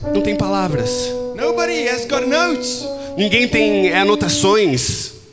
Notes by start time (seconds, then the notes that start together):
0.03 D4
0.70 B3
1.39 A#3
2.11 B3
2.80 C#4
3.51 D4